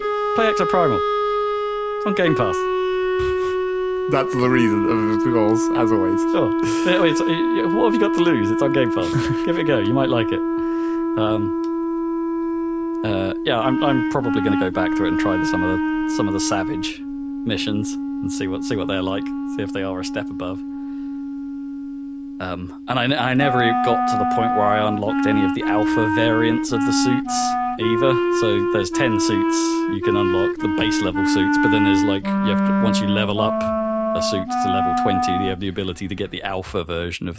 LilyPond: \new Staff \with { instrumentName = "clarinet" } { \time 4/4 \tempo 4 = 54 gis'2 fis'2 | e'1~ | e'1~ | e'16 dis'8 cis'8 dis'2 cis'8.~ |
cis'1~ | cis'4 b4. cis'8 dis'4 | cis'8 b8 f'4 e'4 f'8 dis'8 | d'4 g4 a4 b4 | }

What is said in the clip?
Play Exoprimal. It's on Game Pass. That's the reason of the goals, as always. Sure. Wait, so, what have you got to lose? It's on Game Pass. Give it a go. You might like it. Um, uh, yeah, I'm I'm probably going to go back to it and try the, some of the some of the Savage missions and see what see what they're like. See if they are a step above. Um, and I, I never got to the point where I unlocked any of the alpha variants of the suits either. So there's ten suits you can unlock, the base level suits, but then there's like you have to once you level up a suit to level 20, you have the ability to get the alpha version of